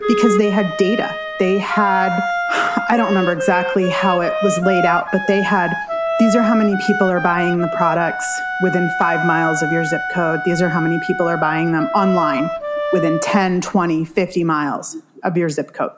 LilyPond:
\new Staff \with { instrumentName = "clarinet" } { \time 4/4 \tempo 4 = 143 gis'4 dis''2. | f''2. cis''4 | c''4 cis''4 dis''4 f''4 | gis''2 e''2 |
fis''4 g''8 fis''8 e''4 fis''4~ | fis''1~ | fis''1 | e''2 d''2 | }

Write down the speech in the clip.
because they had data. They had, I don't remember exactly how it was laid out, but they had these are how many people are buying the products within five miles of your zip code. These are how many people are buying them online within 10, 20, 50 miles of your zip code.